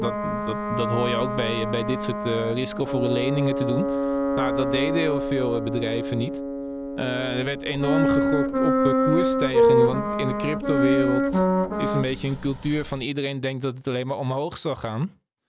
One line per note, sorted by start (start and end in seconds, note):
0.00 2.82 G#3
2.83 7.77 C#3
7.78 8.48 C#4
8.52 9.53 C4
9.53 9.88 A#3
9.91 10.61 G#3
10.61 11.31 C#4
11.32 11.67 F#3
11.69 12.04 G#3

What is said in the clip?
Dat, dat, dat hoor je ook bij, bij dit soort risicovolle leningen te doen. Nou, dat deden heel veel bedrijven niet. er werd enorm gegokt op koersstijgingen, want in de cryptowereld is een beetje een cultuur van iedereen denkt dat het alleen maar omhoog zal gaan.